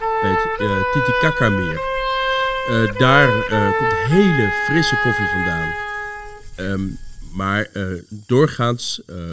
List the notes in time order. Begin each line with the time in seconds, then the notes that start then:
0.00 A4
0.58 B4
1.75 C5
2.94 B4
3.50 A4
4.09 G#4